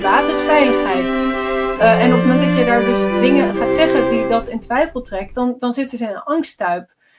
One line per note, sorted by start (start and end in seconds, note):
0.00 0.88 B3
0.00 0.90 D4
0.00 1.32 G4
0.00 0.89 D5
0.88 1.76 C4
0.88 1.33 C4
0.88 1.78 E5
1.33 1.77 G4
1.33 2.66 C5
1.78 2.66 F3
1.78 2.22 A4
1.78 3.55 D5
2.22 2.66 D4
2.66 3.54 G3
2.66 3.10 G4
2.66 3.51 B4
3.10 3.52 F4
3.51 4.42 C3
3.51 4.40 E4
3.51 4.39 G4
3.51 4.43 C5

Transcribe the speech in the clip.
basisveiligheid. Uh, en op het moment dat je daar dus dingen gaat zeggen die dat in twijfel trekt, dan, dan zitten ze in een angststuip.